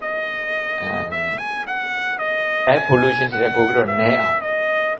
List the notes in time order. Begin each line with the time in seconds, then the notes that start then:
0.01 D#5
1.11 E5
1.38 G#5
1.66 F#5
2.18 D#5
2.74 G#5
3.31 F#5
3.86 E5
4.41 D#5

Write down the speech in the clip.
အဲ air pollution တွေပိုပြီးတော့နည်းအောင်